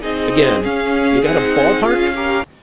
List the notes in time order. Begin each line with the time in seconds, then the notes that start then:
0.00 C4 D#4 G#4 D#5
0.62 C#4 F5
1.22 C4 D#4 F#5
1.82 C#4 F4 F5
2.15 G4 A#4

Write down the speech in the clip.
again? You got a ballpark?